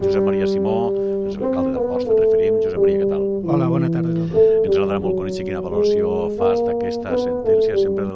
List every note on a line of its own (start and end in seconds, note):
0.00 1.36 G3
1.40 1.74 C4
1.74 2.06 B3
2.06 2.75 A3
2.75 3.43 G3
3.43 4.29 E3
4.33 4.66 A3
4.66 5.01 G3
5.02 5.70 F#3
5.70 6.38 G#3
6.38 7.07 A#3
7.10 7.44 B3
7.44 7.72 A3
7.72 8.07 G3